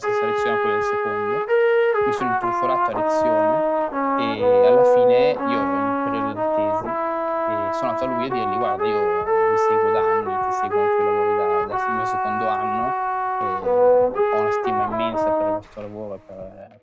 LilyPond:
\new Staff \with { instrumentName = "trombone" } { \time 4/4 \tempo 4 = 123 gis'2. ais'4 | gis'8 fis'8 f'4 dis'2 | cis'4 b2 cis'4~ | cis'4 dis'4 e'2~ |
e'4 fis'4 gis'4 a'4~ | a'4 fis'4 gis'2 | fis'1 | b4 gis'4 fis'8 e'8 dis'4 | }